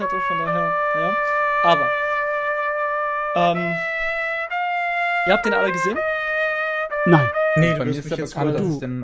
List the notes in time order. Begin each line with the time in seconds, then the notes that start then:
0.00 C#5
0.45 D5
3.53 E5
4.50 F5
5.44 A#4
5.67 C5
5.94 D#5
6.90 D5
7.32 D#5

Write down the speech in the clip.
hatte, von daher, naja. Aber, ähm, ihr habt den alle gesehen? Nein. Nee, Bei du mir ist mich ja jetzt bekannt, dass ich den